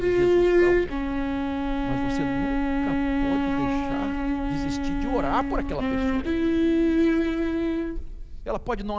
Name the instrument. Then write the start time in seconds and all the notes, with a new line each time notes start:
viola
0.00 F4
0.89 C#4
5.78 C4
6.25 E4